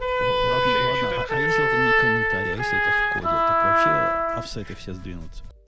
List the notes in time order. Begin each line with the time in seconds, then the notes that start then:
0.00 B4
1.28 A4
2.58 G#4
3.22 E4